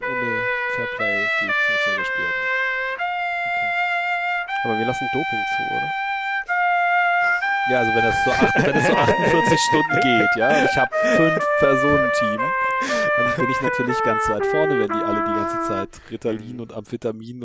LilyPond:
\new Staff \with { instrumentName = "trumpet" } { \time 4/4 \tempo 4 = 121 b'2 e''4 d''4 | c''2 f''2~ | f''4 g''2.~ | g''4 f''2 g''4~ |
g''4. gis''8 ais''2 | f''4 g''4 dis''4 d''4~ | d''4 c''4 d''4 c''8 b'8 | a'4 g'4 e'2 | }